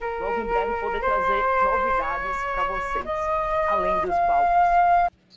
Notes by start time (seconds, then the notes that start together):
0.00 A#4
1.02 C5
2.01 C#5
3.05 D#5
4.08 F5